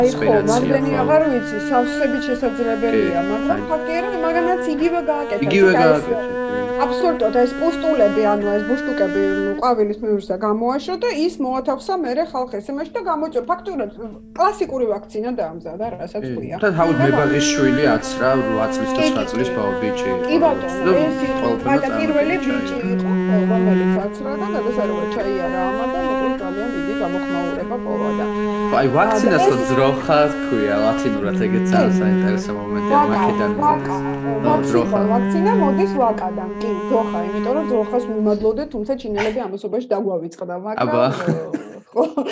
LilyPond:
\new Staff \with { instrumentName = "cello" } { \time 4/4 \tempo 4 = 50 d4 d'4 cis'4 b4 | ais4 b4 cis'4 d'4 | a1~ | a2 d'4 c'4 |
b4 c'4 cis'4 fis4 | gis4 c'4 cis'4 gis4 | c'4 cis'4 fis4 gis4 | cis4 g4 gis2 | }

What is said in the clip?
ინსპირაცია. აი ხო, მაგდენი აღარ ვიცი, სავსებით შესაძლებელია, მაგრამ ფაქტია რომ მაგანაც იგივე გააკეთა. იგივე გააკეთა, კი. აბსოლუტურად, ეს პუსტულები, ანუ ეს ბუშტუკები ყვავილის მიურსა გამოაშო და ის მოათავსა მერე ხალხის იმაში და გამოიწვა ფაქტურად კლასიკური ვაქცინა დაამზადა, რასაც ქვია. და თავად მებაღის შვილი აცრა 8 წლის თუ 9 წლის ბიჭი იყო. კი ბატონო, ეს იყო პირველი ბიჭი იყო, ხო, რომელიც აცრა და გადასარება ჩაიარა ამან და მოკლედ ძალიან დიდი გამოხმაურება პოვა და ხო, აი ვაქცინას ხო ძროხა თქვია ლათინურად, ეგეც ძალიან საინტერესო მომენტია მაკედან მოდის. ხო, ძროხა. ვაქცინა მოდის ვაკადან, კი, ძროხა, იმიტომ რომ ძროხას მიმადლოდე, თუმცა ჩინელები ამასობაში დაგვავიწყდა, მაგრამ ხო